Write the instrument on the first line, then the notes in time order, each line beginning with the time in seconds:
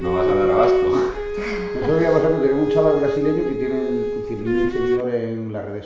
viola
0.00 F#4
1.13 G#4
4.45 F4
4.71 F#4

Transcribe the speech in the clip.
no vas a dar abasto. Nosotros, por ejemplo, tenemos un chaval brasileño que tiene el- 100.000 seguidores en las redes